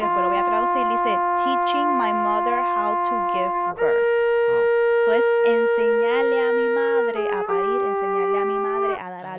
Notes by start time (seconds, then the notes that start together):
0.00 F4
3.77 A#4
7.15 G#4
7.48 G4